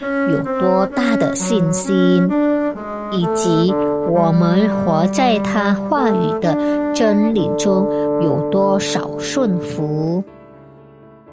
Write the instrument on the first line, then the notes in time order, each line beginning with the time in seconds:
bassoon
0.00 C#4
0.44 C4
0.90 C#4
1.39 F#3
1.83 C#4
2.28 D4
2.74 G#3
3.20 A3
3.66 D3
4.13 G3
5.94 A3
6.42 D4
7.33 D3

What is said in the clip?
有多大的信心。以及我们活在他话语的真理中有多少顺服。